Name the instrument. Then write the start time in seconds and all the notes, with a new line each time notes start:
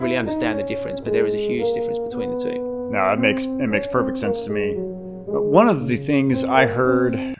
tuba
0.00 E4
0.26 D#4
0.50 C#4
1.05 G#3
1.59 A#3
2.11 B3
3.15 C4
3.69 C#4
3.96 C4
4.23 A#3
4.48 G#3
4.74 F#3
5.26 G#3
5.78 C#3
6.31 C4
6.54 A#3
6.85 C4